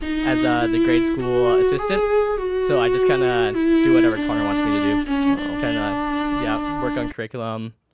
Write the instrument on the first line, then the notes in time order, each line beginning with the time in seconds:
viola
0.01 D#4
0.59 E4
1.19 F#4
1.78 G#4
2.37 F#4
3.54 E4
4.16 D4
5.07 C#4
5.36 D4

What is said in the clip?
as uh, the grade school assistant. So I just kind of do whatever Connor wants me to do. Oh. Kind of, yeah, work on curriculum